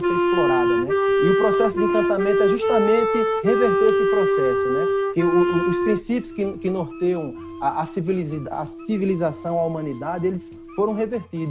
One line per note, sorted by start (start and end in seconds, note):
0.00 0.86 F4
0.86 1.72 G4
1.73 2.15 F4
2.15 2.58 G4
2.58 3.43 A4
3.43 5.15 G4
5.17 6.00 F4
6.00 11.13 E4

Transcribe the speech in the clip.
ser explorada, né? E o processo de encantamento é justamente reverter esse processo, né? Que o, o, os princípios que, que norteiam a, a, civiliza, a civilização, a humanidade, eles foram revertidos